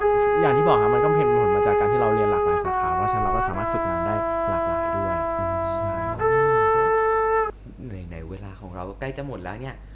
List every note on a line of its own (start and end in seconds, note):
0.00 2.64 G#4
2.64 3.52 F#4
3.53 6.18 E4
6.19 7.50 A4